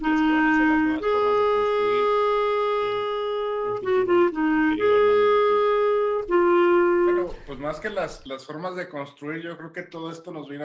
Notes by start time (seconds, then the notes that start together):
0.00 D#4
0.99 G#4
3.82 F#4
4.05 F4
4.31 D#4
4.76 G#4
6.28 F4